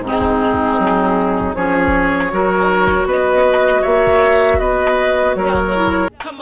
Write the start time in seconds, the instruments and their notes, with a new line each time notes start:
0.00 bassoon G#2, clarinet C4, oboe D#4, flute G#4
0.78 bassoon F#3
1.54 bassoon F3, clarinet C#4, oboe G#4, flute C#5
2.31 bassoon F#3, clarinet F#4, oboe A#4
3.05 bassoon B3, oboe B4, flute D#5
3.81 bassoon A#3, oboe C#5, flute E5
4.59 bassoon B3, oboe B4, flute D#5
5.35 bassoon F#3, oboe A#4, flute C#5
5.74 clarinet E4